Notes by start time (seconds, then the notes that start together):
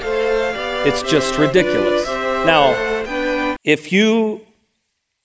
0.00 A3 A4 C5 F5
0.52 B3 G4 D5
1.02 C4 C5 E5
1.53 D4 F4 B4 D5
2.04 C4 G4 C5 E5
2.52 A3 A4 F#5
3.05 B3 D4 B4 G5